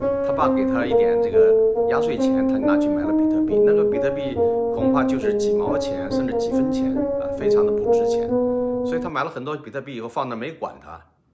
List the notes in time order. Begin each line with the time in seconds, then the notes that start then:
0.00 C#4
0.41 C4
0.89 A#3
1.31 A3
1.75 A#3
2.17 C4
2.61 D4
3.03 D#4
3.49 G#3
3.92 C#4
4.36 A#3
4.79 C4
5.21 G#3
5.66 C#4
6.10 C4
6.31 A#3
6.50 C4
6.95 C#4
7.39 G#3
7.85 A#3
8.28 B3